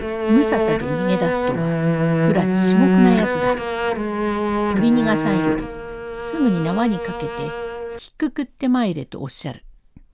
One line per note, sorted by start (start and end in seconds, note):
0.00 0.80 A3
0.80 1.55 B3
1.55 2.35 E3
2.37 3.17 F#3
3.21 3.57 B3
3.57 3.96 A#3
3.96 4.76 G#3
4.78 5.58 D#3
5.59 7.99 A#3